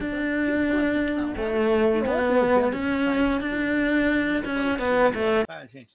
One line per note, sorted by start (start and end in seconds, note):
0.00 1.33 D4
1.36 2.05 A3
2.06 2.73 B3
2.73 3.40 C#4
3.40 4.43 D4
4.44 4.78 C#4
4.78 5.12 B3
5.14 5.45 A3